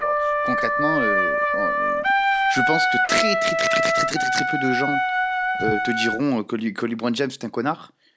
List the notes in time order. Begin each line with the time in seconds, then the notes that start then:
0.00 D5
2.03 G5
2.54 F#5
3.08 E5
4.14 F#5